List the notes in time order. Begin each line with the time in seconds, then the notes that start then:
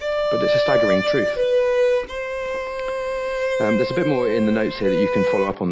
0.00 D5
1.36 B4
2.08 C5
4.81 B4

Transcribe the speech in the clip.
but it's a staggering truth. Um, there's a bit more in the notes here that you can follow up on